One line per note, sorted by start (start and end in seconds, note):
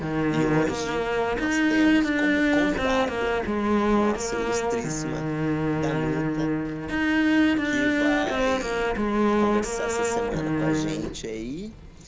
0.00 0.68 D#3
0.68 1.37 A#3
1.39 2.03 D#4
2.03 2.72 D4
2.77 3.08 C4
3.08 3.42 A#3
3.46 4.15 G#3
4.15 4.83 A#3
4.83 6.89 D#3
6.89 7.57 D#4
7.57 8.26 D4
8.29 8.61 C4
8.61 8.95 A#3
8.96 9.63 G#3
9.63 10.32 A#3
10.34 11.03 D#3